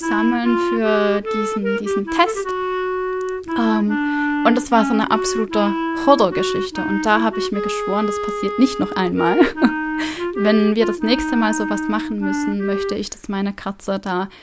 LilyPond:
\new Staff \with { instrumentName = "clarinet" } { \time 4/4 \tempo 4 = 148 e'4 f'4 g'4 a'4 | ais'8 g'8 e'8 a'16 g'16 fis'2~ | fis'8 e'4 d'2 cis'8~ | cis'8 fis'4 e'2 fis'8~ |
fis'8 dis'4 e'8 fis'8 gis'4.~ | gis'2~ gis'8 ais'4 dis'8~ | dis'4 f'8 g'4 f'8 dis'4~ | dis'2 d'4 g'4 | }